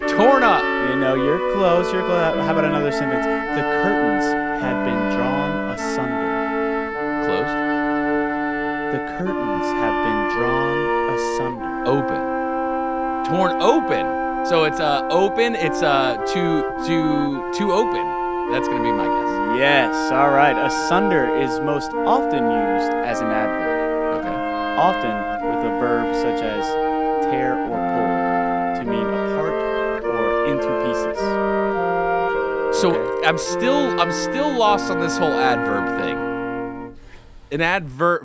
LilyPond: <<
  \new Staff \with { instrumentName = "flute" } { \time 4/4 \tempo 4 = 52 d''2 e''4 fis''4 | e''2 fis''2 | a''4 ais''4 g''2~ | g''2. a''4 |
ais''4 g''2 f''4 | dis''4 f''2 g''4 | f''4 dis''4 d''4 dis''8 f''8 | c''2 ais'2 | }
  \new Staff \with { instrumentName = "oboe" } { \time 4/4 a'4 b'4. a'4. | b'4 a'2. | d''2 c''2~ | c''1 |
ais'2.~ ais'8 gis'8 | g'4 c''4 ais'2 | a'4 ais'8 c''8 d''8 c''8 ais'4~ | ais'4 a'4 f'2 | }
  \new Staff \with { instrumentName = "clarinet" } { \time 4/4 fis'2 e'8 cis'8 d'4~ | d'4 cis'4 d'2 | f'2 e'2~ | e'4. f'8 g'8 e'8 f'4~ |
f'4 dis'2 d'4 | dis'2 d'4 dis'8 d'8 | c'4 g'4 f'4 g'4~ | g'4 f'8 dis'8 cis'2 | }
  \new Staff \with { instrumentName = "bassoon" } { \time 4/4 d'8 cis'8 b8 a8 g8 a8 d4 | g4 a4 d2 | d'4 ais4 c'2~ | c'4. d'8 e'8 c'8 f'4 |
d'4 dis'4 dis4 ais4 | c'8 ais8 gis4 ais4 dis4 | f4 g8 a8 ais8 a8 g8 f8 | dis4 f4 ais,2 | }
>>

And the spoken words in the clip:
torn up. you know, you're close. You're close. How about another sentence? The curtains had been drawn asunder. Closed. The curtains have been drawn asunder. Open. Torn open. So it's uh open. It's uh to to to open. That's gonna be my guess. Yes, all right. Asunder is most often used as an adverb, Okay. Often with a verb such as tear or pull to mean apart or into pieces. So Okay. I'm still I'm still lost on this whole adverb thing. An adverb